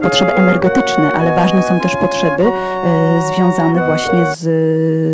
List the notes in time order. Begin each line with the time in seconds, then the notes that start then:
0.00 C#4 G#4 C#5 F5
0.31 B3
0.61 A#3 F#4 F#5
1.19 B3 D#5 G#5
1.79 C#4 F4 C#5
2.41 F#3 F#4 A#5
3.73 B3 D#5 F#5
4.05 A#3 C#5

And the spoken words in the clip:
potrzeby energetyczne, ale ważne są też potrzeby y, związane właśnie z,